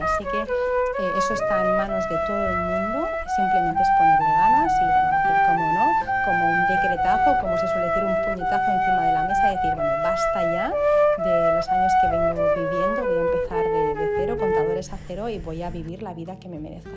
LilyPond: \new Staff \with { instrumentName = "flute" } { \time 4/4 \tempo 4 = 129 dis''8 cis''8 b'4 cis''4 dis''4 | e''2. fis''4 | g''4 a''4 fis''4 g''4 | a''4 g''2 fis''4 |
e''2 fis''2 | g''8 fis''8 e''2 d''4 | e''4 fis''4 e''8 d''8 cis''4 | b'4 a'4 gis'4 a'4 | }